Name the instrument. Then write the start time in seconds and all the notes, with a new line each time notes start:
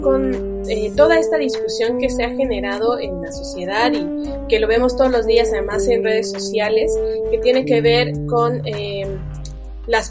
tuba
0.00 G3
0.96 A3
1.87 B3
2.84 C#4
3.80 D4
4.25 C#4
4.75 B3
5.22 A3
5.71 G3
6.67 A3
7.61 D3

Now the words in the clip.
con eh, toda esta discusión que se ha generado en la sociedad y que lo vemos todos los días además en redes sociales, que tiene que ver con... Eh, las